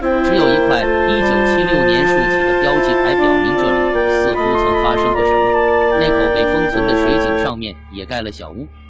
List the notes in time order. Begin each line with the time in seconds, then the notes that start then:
0.00 C4 E4 C5 G5
0.37 A#3
0.79 A3 F4 A5
1.19 G3
1.61 F3
2.39 F4
2.73 E4
3.17 D4 D5
3.55 C4
3.92 A#3 G5
4.34 A3 D#5 B5
4.53 C6
4.73 B5
4.95 C6
5.14 A#3 D5 A#5
5.53 A5
5.90 E4 G5
6.33 D4
6.71 A3 E4 C#5